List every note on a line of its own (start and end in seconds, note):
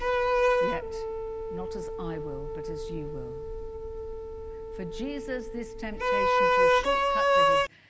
0.00 0.80 B4
0.80 6.00 A4
6.00 6.83 B4
6.84 7.67 C#5